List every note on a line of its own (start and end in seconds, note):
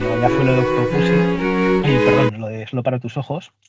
0.00 0.23 B2
0.00 0.21 D#4
0.00 0.91 F#4
0.00 1.36 B4
0.22 0.46 C#3
0.22 0.43 E4
0.43 0.90 D#3
0.43 0.89 F#4
0.90 1.36 F3
0.90 1.82 C#4
0.90 1.36 G#4
1.36 1.85 F#3
1.36 1.83 F#4
1.36 1.82 A#4
1.83 2.29 G#3
1.83 2.29 D#4
1.83 2.28 G#4
1.83 2.29 B4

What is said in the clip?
Luego ya fue lo de Octopussy y perdón, lo de Solo para tus ojos,